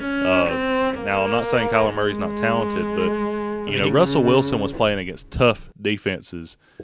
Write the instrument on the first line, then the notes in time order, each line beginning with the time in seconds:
cello
0.00 C#4
0.48 C4
0.94 A#3
1.88 G#3
3.78 C#3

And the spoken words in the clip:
Uh, now, I'm not saying Kyler Murray's not talented, but you mean, know, Russell Wilson was playing against tough defenses